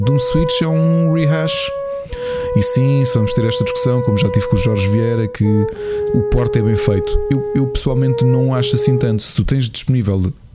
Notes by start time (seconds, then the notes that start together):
0.00 B4
0.66 C#5
2.09 B4
5.41 A4
5.74 G#4
7.85 A#4
8.51 G#4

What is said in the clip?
Doom Switch é um rehash. E sim, vamos ter esta discussão, como já tive com o Jorge Vieira, que o porte é bem feito. Eu, eu pessoalmente não acho assim tanto. Se tu tens disponível